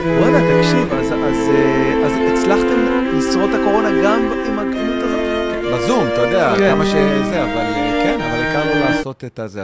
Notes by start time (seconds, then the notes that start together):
0.00 E3 E4 B4
0.07 G#4
0.48 D4
0.88 A3 C4 E4 A4
2.17 F4
2.62 B3
3.03 C4 E4 G4
4.73 A3 F4 D#5
5.62 A#3 D5
6.46 G3 G4 D#5
6.91 D#4
7.34 A#3 A#4 F5
7.75 D4
8.18 D#3 D#4 G5
8.62 D4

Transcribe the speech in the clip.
בואנה, תקשיב, אז, אז, אז הצלחתם לשרוד את הקורונה גם עם הקביעות הזאת? כן, בזום, אתה יודע, כן. כמה שזה, אבל כן, אבל העיקר לא לעשות את הזה.